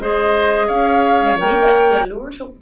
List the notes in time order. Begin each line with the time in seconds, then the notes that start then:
0.00 G#3 G#4 C5 D#5
0.67 C#4 C#5 F5
1.37 A#3 A#4 G5